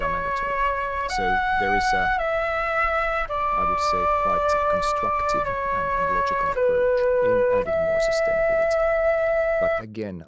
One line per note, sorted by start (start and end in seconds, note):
0.00 1.09 C#5
1.09 2.18 F#5
2.18 3.27 E5
3.28 5.44 D5
5.44 6.54 C#5
6.55 7.64 B4
7.65 9.81 E5